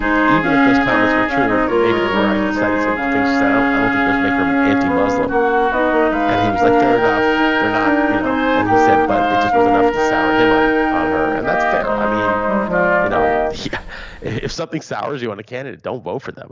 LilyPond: <<
  \new Staff \with { instrumentName = "flute" } { \time 4/4 \tempo 4 = 142 c''4 f''4 dis''4 f''8 dis''8 | cis''2 c''4 f''4~ | f''1~ | f''8 fis''4 dis''4 f''4.~ |
f''8 g''2. gis''8~ | gis''8 g''4 f''2 g''8~ | g''2. dis''4 | c''2 d''4 dis''4 | }
  \new Staff \with { instrumentName = "oboe" } { \time 4/4 gis'1 | ais'2 gis'2~ | gis'1~ | gis'8 fis'2 b'4 ais'8~ |
ais'2.~ ais'8 c''8~ | c''8 g'4 c''4 ais'4.~ | ais'2. g'4 | dis'2 f'4 g'4 | }
  \new Staff \with { instrumentName = "clarinet" } { \time 4/4 dis'4 cis'4 dis'4 cis'8 dis'8 | f'4 dis'2 cis'4~ | cis'1~ | cis'4. dis'2 d'8~ |
d'8 dis'2.~ dis'8~ | dis'2~ dis'8 d'4 dis'8~ | dis'2. ais4 | gis2. ais4 | }
  \new Staff \with { instrumentName = "bassoon" } { \time 4/4 gis4 cis'4 c'4 cis'8 c'8 | ais8 gis8 g4 gis4 cis4~ | cis2~ cis8 cis'4 b8~ | b8 ais4 b8 ais8 gis4 ais8~ |
ais8 dis4 dis'4 d'4 c'8~ | c'8 ais4 gis4 ais4 dis8~ | dis1 | gis4. g8 f4 dis4 | }
>>